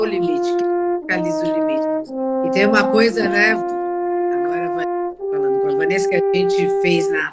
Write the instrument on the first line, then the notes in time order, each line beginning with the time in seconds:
horn
0.00 F4
1.02 D#4
2.07 C4
3.08 F4
5.19 G4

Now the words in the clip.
o limite? Quem fiscaliza o limite? E tem uma coisa, né? Agora falando com a Vanessa, que a gente fez na